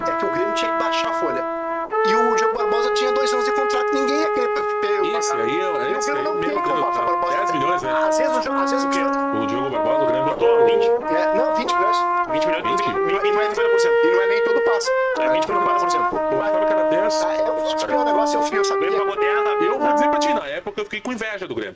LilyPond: \new Staff \with { instrumentName = "trombone" } { \time 4/4 \tempo 4 = 94 e'2. a'4 | gis'1~ | gis'2~ gis'16 f'4.~ f'16~ | f'16 dis'4 cis'2 dis'8.~ |
dis'16 ais4 dis'4 f'4 dis'8 f'16~ | f'16 g'8 gis'8 ais'2 c''8 dis'16~ | dis'16 f'4 dis'2~ dis'8. | d'4 g'4 gis'4 d'4 | }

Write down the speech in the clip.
É que o Grêmio tinha que baixar a folha. E o Diogo Barbosa tinha dois anos de contrato, ninguém ia querer Esse pagar. aí é- E o Grêmio aí, não tem como passar Barbosa. 10 milhões, né? Às vezes, o às vezes O precisa- O Diogo Barbosa, o Grêmio Custou pagou o- 20. é, não, 20 milhões. 20 milhões, 20? e E não é- e não é- 50%. E não é nem todo passe. É 20 por 50%. Eu achava que era 10. Ah, é o pior negócio, eu, fui- eu O sabia. Grêmio pagou 10 a 20. Eu vou dizer pra ti, na época eu fiquei com inveja do Grêmio.